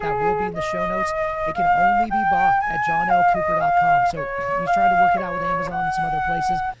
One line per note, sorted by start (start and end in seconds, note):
0.00 0.50 G#4
0.53 1.54 D#5
1.54 2.05 F5
2.10 2.60 G5
2.60 3.09 G#5
3.09 3.34 F5
3.34 3.60 D#5
3.60 4.11 F5
4.15 4.66 C#5
4.66 5.17 F5
5.17 5.68 C#5
5.70 6.73 F#5